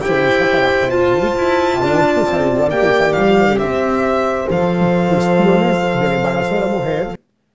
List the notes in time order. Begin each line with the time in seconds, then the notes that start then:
0.00 E4 G4 C5 G5
0.88 F4 A5
1.37 E4
1.80 D4 D5
2.25 C4
2.69 A#3 G4 G5
3.12 G3 F5
3.58 C4 C5 E5
4.48 F3 A4 F5